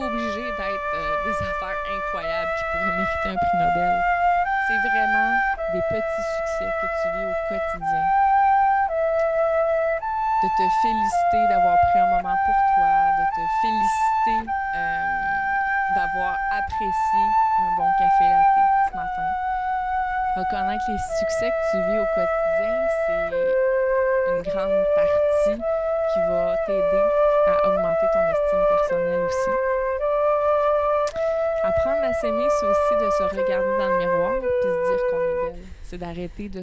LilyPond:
\new Staff \with { instrumentName = "flute" } { \time 4/4 \tempo 4 = 54 d''2 e''4 f''4 | g''4 e''2 g''4 | e''4 a''4 f''4 g''4 | a''4 g''2 a''4 |
g''4 fis''2 e''4~ | e''4 c''4 d''4 e''4 | d''4 e''8 d''8 c''4 d''4 | e''4 d''4 c''4 b'4 | }